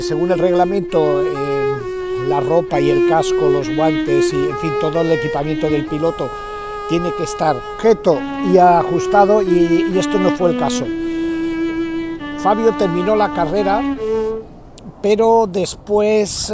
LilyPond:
\new Staff \with { instrumentName = "viola" } { \time 4/4 \tempo 4 = 133 f'2 fis'4 gis'4 | fis'2 f'4 fis'4 | dis'4 f'8 fis'8 gis'4 ais'4 | dis'4 gis'2.~ |
gis'2 cis'4 fis'4~ | fis'4 e'4 d'4 b4 | e'2. d'4~ | d'2 cis'4 a4 | }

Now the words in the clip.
según el reglamento eh, la ropa y el casco, los guantes y en fin todo el equipamiento del piloto tiene que estar objeto y ajustado y, esto no fue el caso. Fabio terminó la carrera, pero después